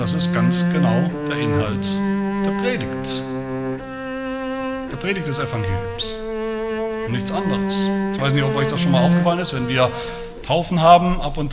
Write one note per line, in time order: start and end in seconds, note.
0.00 1.09 F3
1.11 1.66 D3
1.67 2.74 G3
2.74 3.78 C3
3.78 4.87 C4
4.93 6.00 A#3
6.00 7.09 A3
7.10 8.19 G3
8.21 8.74 A3
8.74 9.28 F3
9.28 10.37 A#3